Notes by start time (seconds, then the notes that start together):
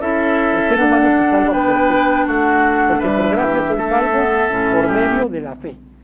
0.00 C#4 E4 A4 E5
0.75 D4 F#5
1.52 B3 B4 G5
2.25 A3 F#4 F#5
2.98 G3 B4 E5
3.36 E3 G4
3.77 A3 A4
4.13 B3
4.49 A2 C#4
4.87 G4